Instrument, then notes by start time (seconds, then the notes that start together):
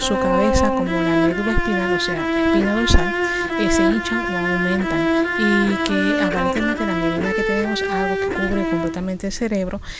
cello
0.00 C4
0.86 E4
1.31 F4
2.16 E4
2.64 F4
3.49 E4
3.92 F4
4.82 E4
5.24 F4
5.70 E4
5.88 D4
6.34 C4
6.58 D4
6.76 E4
7.24 A4
7.64 G4
8.33 F4
8.52 E4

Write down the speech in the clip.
su cabeza como la médula espinal, o sea, la espina dorsal, eh, se hinchan o aumentan y que aparentemente la mielina que tenemos, algo que cubre completamente el cerebro,